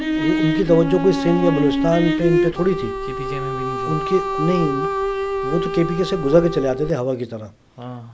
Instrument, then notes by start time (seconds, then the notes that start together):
viola
0.00 D#4
0.66 C#4
1.91 D#4
2.19 F4
2.55 G4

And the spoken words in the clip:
وہ ان کی توجہ کوئی سندھ یا بلوچستان پہ ان پہ تھوڑی تھی۔ کے پی کے میں بھی نہیں تھی۔ ان کی نہیں وہ تو کے پی کے سے گزر کے چلے آتے تھے ہوا کی طرح۔ ہاں۔